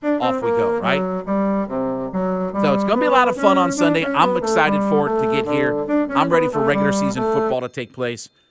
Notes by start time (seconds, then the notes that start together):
0.02 D4
0.21 C4
0.41 A#3
0.81 F#3
1.26 G3
1.67 C3
2.12 F#3
2.53 G3
2.92 B3
3.35 C#4
3.76 D4
4.01 C#4
4.20 B3
4.41 A3
4.64 G3
5.04 A3
5.44 D3
5.87 D4
6.08 C#4
6.30 B3
6.52 A3
6.72 G3
7.15 A3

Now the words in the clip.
Off we go, right? So it's going to be a lot of fun on Sunday. I'm excited for it to get here. I'm ready for regular season football to take place.